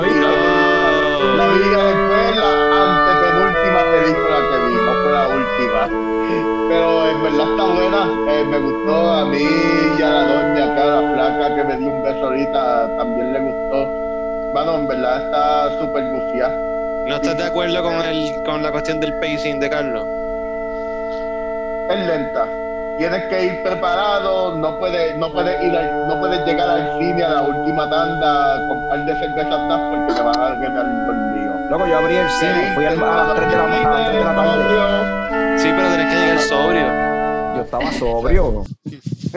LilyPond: <<
  \new Staff \with { instrumentName = "flute" } { \time 4/4 \tempo 4 = 51 d''4. e''8 fis''4 e''4 | d''4 cis''2. | d''8 e''8 fis''4 e''2~ | e''1~ |
e''1~ | e''4. fis''2~ fis''8~ | fis''2. g''4 | fis''4 e''2 fis''4 | }
  \new Staff \with { instrumentName = "oboe" } { \time 4/4 a'4 b'8 cis''8 d''4. cis''8~ | cis''8 b'8 a'2.~ | a'1~ | a'1~ |
a'1~ | a'1~ | a'2. b'4 | fis'4 b'4 a'2 | }
  \new Staff \with { instrumentName = "clarinet" } { \time 4/4 fis'4 g'4 a'4 b'8 gis'8 | a'8 b'8 e'2. | d'2 cis'2~ | cis'1~ |
cis'1~ | cis'4. d'2~ d'8~ | d'1~ | d'2 cis'4 a4 | }
  \new Staff \with { instrumentName = "bassoon" } { \time 4/4 d'4 g4 d4 e4 | fis8 gis8 a2~ a8 g8 | f8 e8 d4 a2~ | a1~ |
a1~ | a4. d2~ d8~ | d4 d'4 cis'4 b4 | a4 g4 a4 d4 | }
>>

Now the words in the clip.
Vi. Oh. La vi, eh, fue la antepenúltima película que vi, no fue la última. Pero en verdad está buena, eh, me gustó. A mí y a la doña acá, la flaca que me dio un beso ahorita, también le gustó. Mano, en verdad está súper gufia. ¿No estás de acuerdo con, el, con la cuestión del pacing de Carlos? Es lenta. Tienes que ir preparado, no puedes, no puedes ir al- no puedes llegar al cine a la última tanda con un par de cervezas das porque te vas a quedar dormido. Loco, yo abrí el cine, fui al- a las 3 de la, a las 3 de la tarde. Sobrio. Sí, pero tenés que llegar Ajá. sobrio. Yo estaba sobrio.